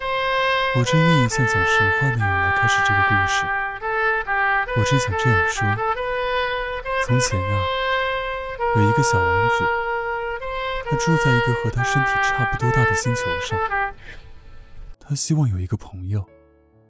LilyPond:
\new Staff \with { instrumentName = "oboe" } { \time 4/4 \tempo 4 = 138 c''2 b'4 a'4~ | a'4 g'2.~ | g'8. a'4 g'4 b'4 a'16~ | a'8. g'8 a'8 b'2 c''16~ |
c''16 b'8 c''2. ais'16~ | ais'1 | c''4 ais'2 g'4~ | g'4 a'4 b'4 a'8 g'8 | }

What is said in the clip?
我真愿意像讲神话那样来开始这个故事。我真想这样说：从前啊，有一个小王子，他住在一个和他身体差不多大的星球上。他希望有一个朋友。